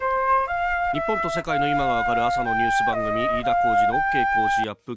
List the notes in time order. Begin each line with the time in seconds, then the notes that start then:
0.00 C5
0.47 F5
0.94 E5
1.47 F5
2.45 G5
2.92 D#5
3.43 F5
3.91 G5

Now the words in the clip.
日本と世界の今がわかる朝のニュース番組飯田浩二の OK 工事アップ。